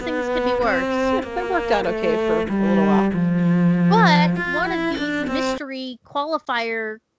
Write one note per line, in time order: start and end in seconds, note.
0.00 0.62 B3
0.63 1.22 C4
1.22 1.84 A#3
1.84 2.46 A3
2.49 3.11 G3
3.13 4.36 F3
4.36 4.64 F4
4.64 4.95 E4
4.97 5.27 D4
5.27 5.58 C4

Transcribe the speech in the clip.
things could be worse. Yeah, that worked out okay for a little while. But one of these mystery qualifier,